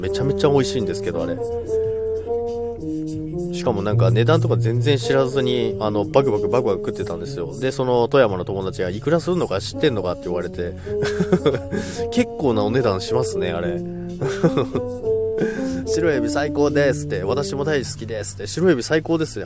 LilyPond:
\new Staff \with { instrumentName = "tuba" } { \time 4/4 \tempo 4 = 108 g2 c'8 ais8 a4 | ais4 dis4 f4 ais,4~ | ais,4 ais8 gis8 g8 dis8 gis4~ | gis4 cis2.~ |
cis4. cis'4 fis4 gis8~ | gis8 cis'4 ais4 c'8 ais8 a8 | g8 f4 g8 c'8 b8 a4 | c'8 a8 d'4 d4 g4 | }